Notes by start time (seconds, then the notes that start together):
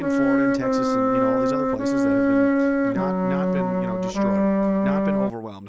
0.00 C#4
0.60 C4
1.78 C#4
2.95 F#3
4.13 G3